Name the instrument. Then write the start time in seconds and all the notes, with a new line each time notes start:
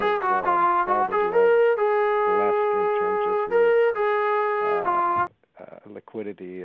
trombone
0.00 G#4
0.21 F#4
0.44 F4
0.87 F#4
1.11 G#4
1.33 A#4
1.77 G#4
3.50 A#4
3.95 G#4
4.84 F4